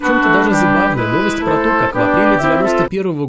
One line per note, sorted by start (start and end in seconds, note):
0.00 0.21 B3
0.00 0.95 D4
0.00 0.50 F#4
0.00 1.44 B4
0.21 0.46 A3
0.49 0.96 G3
0.49 0.96 G4
0.95 1.39 G#3
0.95 1.91 E4
0.95 1.44 B4
1.39 1.87 A3
1.39 1.93 C5
1.46 1.93 A4
1.92 2.40 B3
1.92 2.40 D4
1.92 2.64 G4
1.92 2.38 D5
2.38 2.88 C4
2.38 2.63 E4
2.38 2.86 E5
2.63 2.87 F4
2.63 2.88 A4